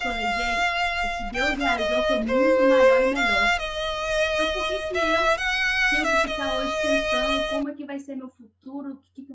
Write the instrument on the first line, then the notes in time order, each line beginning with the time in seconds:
violin
0.00 F5
1.33 G5
1.60 F5
1.77 D#5
2.27 C5
3.15 F5
3.58 D#5
4.94 E5
5.37 F#5
6.04 E5
6.26 D#5